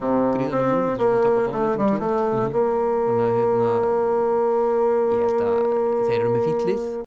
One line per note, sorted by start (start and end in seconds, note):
0.00 0.50 C3
0.50 0.98 C4
0.98 1.48 A#3
1.52 1.77 A3
1.77 1.99 G3
1.99 2.49 A3
2.52 7.05 A#3